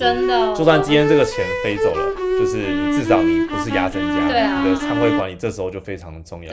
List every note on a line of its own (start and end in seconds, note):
0.01 0.66 F#4
0.66 0.88 G4
0.88 1.31 A4
1.31 1.74 B4
1.76 1.93 A4
1.93 2.15 G4
2.17 2.60 F#4
2.64 3.04 D4
3.04 3.48 E4
3.49 3.67 D4
3.67 3.89 C#4
3.93 4.34 D4
4.34 4.77 C#4
4.79 5.23 D4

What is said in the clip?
真的，就算今天这个钱飞走了，就是你至少你不是压身家，对啊你的仓位管理这时候就非常的重要。